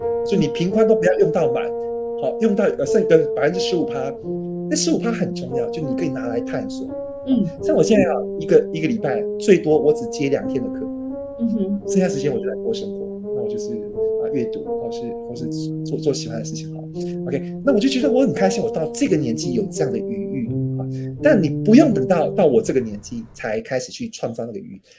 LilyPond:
\new Staff \with { instrumentName = "tuba" } { \time 4/4 \tempo 4 = 85 ais4 a4 ais2 | a4 ais4 f4.~ f16 ais16~ | ais16 c'4. cis'4 g4~ g16~ | g8. gis4 ais4 c'4 cis'16~ |
cis'8. g2 gis4 a16~ | a8. ais4 dis2~ dis16 | f4 g8 a8 ais4 dis8 f8 | g4 c4 d4 g4 | }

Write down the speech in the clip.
所以你平宽都不要用到满，好用到呃剩个百分之十五趴，那十五趴很重要，就你可以拿来探索，嗯，像我现在啊一个一个礼拜最多我只接两天的课，嗯哼，剩下时间我就来过生活，那我就是。啊，阅读或是或是做做喜欢的事情哈，OK，那我就觉得我很开心，我到这个年纪有这样的余裕啊。但你不用等到到我这个年纪才开始去创造那个余，